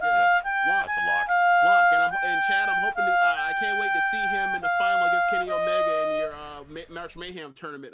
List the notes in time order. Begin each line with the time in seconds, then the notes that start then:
0.00 F5
0.43 G5
0.85 G#5
1.27 F5
2.10 G5
2.94 F5
3.34 G5
4.61 F5
5.46 D#5